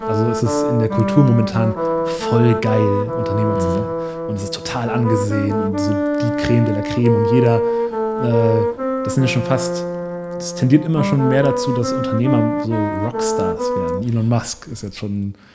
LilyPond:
\new Staff \with { instrumentName = "bassoon" } { \time 4/4 \tempo 4 = 137 a4 d4 g4. fis8 | e4 a4 b4 e4~ | e2. a8 b8 | cis'8 a8 d'2. |
ais2 a4 ais4 | c'4 f2.~ | f4 g8 a8 b4 c'4 | d'4 dis'4 a4 b4 | }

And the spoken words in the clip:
Also es ist in der Kultur momentan voll geil, Unternehmer mhm. zu sein. Und es ist total angesehen und so die Creme de la Creme und jeder, äh, das sind ja schon fast, es tendiert immer schon mehr dazu, dass Unternehmer so Rockstars werden. Elon Musk ist jetzt schon,